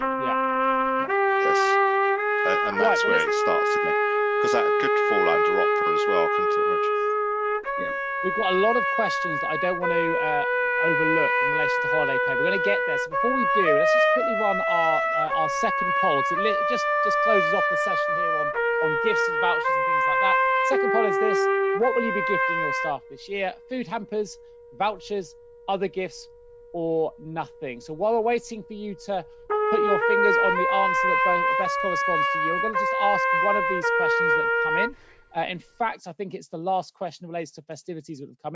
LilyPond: \new Staff \with { instrumentName = "trumpet" } { \time 4/4 \tempo 4 = 55 c'4 g'4 gis'8 ais'8 gis'4~ | gis'2. cis''4~ | cis''4 b'2. | cis''8 dis''8 e''4 cis''4 d''4~ |
d''4 ais'4 c''4 g'4 | c''4 ais'2.~ | ais'2. gis'8 ais'8 | c''4 cis''4 c''4 ais'4 | }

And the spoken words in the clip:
Yeah. Yeah. Yes. Uh, and Right, that's well, where let's- it starts to get, because that could fall under OpRA as well, couldn't it, Rich? We've got a lot of questions that I don't want to uh, overlook in relation to holiday pay. We're going to get there. So before we do, let's just quickly run our uh, our second poll. 'cause It, li- just just closes off the session here on on gifts and vouchers and things like that. Second poll is this: What will you be gifting your staff this year? Food hampers, vouchers, other gifts, or nothing? So while we're waiting for you to put your fingers on the answer that best corresponds to you, we're going to just ask one of these questions that have come in. Uh, in fact, I think it's the last question relates to festivities that have come